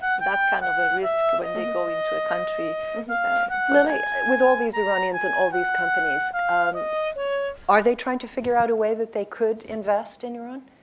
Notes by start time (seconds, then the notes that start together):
0.00 F#5
0.19 G5
0.60 F#5
1.01 E5
1.41 D#5
3.07 F5
3.49 F#5
3.87 G#5
4.72 A#5
5.12 G#5
5.51 F#5
6.32 F5
6.73 D#5
7.15 C#5